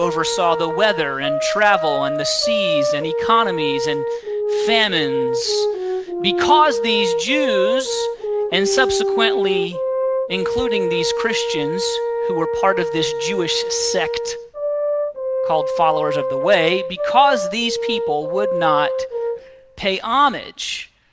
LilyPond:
\new Staff \with { instrumentName = "horn" } { \time 4/4 \tempo 4 = 99 ais'2 dis''2 | d''4 ais'2 gis'4 | ais'4 gis'8 fis'8 f'4 ais'4 | c''4 ais'8 gis'8 g'2 |
c''4 ais'2.~ | ais'1 | d''4 c''2. | d''4 ais'4 c''4. ais'8 | }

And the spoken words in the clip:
oversaw the weather and travel and the seas and economies and famines. Because these Jews, and subsequently including these Christians who were part of this Jewish sect called followers of the way, because these people would not pay homage.